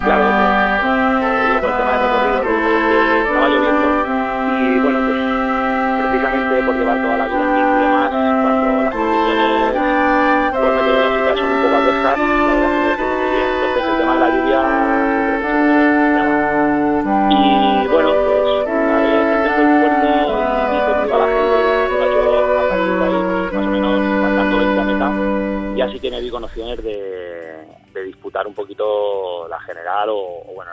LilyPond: <<
  \new Staff \with { instrumentName = "flute" } { \time 4/4 \tempo 4 = 74 d''4 e''2 c''4 | d''4 e''2.~ | e''4 g''4 e''4 a''4 | g''4 e''4 a''2~ |
a''4 g''2 fis''4~ | fis''4 g''4 d''4 e''4 | fis''4 e''8 d''8 e''4 d''4 | cis''4 b'2. | }
  \new Staff \with { instrumentName = "oboe" } { \time 4/4 g'4. a'8 b'4 a'4~ | a'8 g'2.~ g'8~ | g'2. c''4 | d''4 c''4 e''4 d''8 c''8 |
b'2 a'2~ | a'4 b'2 a'4~ | a'4 b'4 cis''4. b'8~ | b'8 ais'8 b'2. | }
  \new Staff \with { instrumentName = "clarinet" } { \time 4/4 b4 c'4 b4 e'4 | d'4 c'2.~ | c'4 d'4 c'4 e'4 | d'4 g'2 f'4 |
fis'4 e'2 d'4~ | d'2 g'4 e'4 | d'8 cis'8 b4 fis'2 | e'4 d'2. | }
  \new Staff \with { instrumentName = "bassoon" } { \time 4/4 g4 c'4 gis4 a4 | b4 c'2.~ | c'4 b4 c'4 a4 | b4 c'4 cis'4 d'4 |
dis'4 e'4 cis'4 d'4 | d4 g4 b4 cis'4 | d'4 gis4 ais4 b4 | fis4 g2. | }
>>